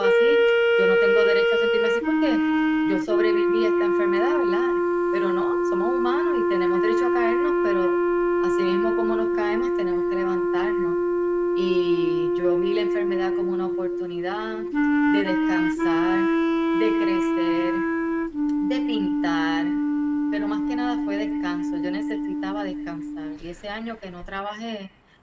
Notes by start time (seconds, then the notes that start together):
0.00 A#4
2.01 D#4
3.05 F4
14.72 D4
15.23 D#4
15.76 E4
18.30 D4